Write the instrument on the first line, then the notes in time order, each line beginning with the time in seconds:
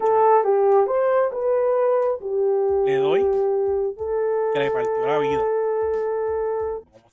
horn
0.00 A4
0.44 G4
0.86 C5
1.32 B4
2.21 G4
3.96 A4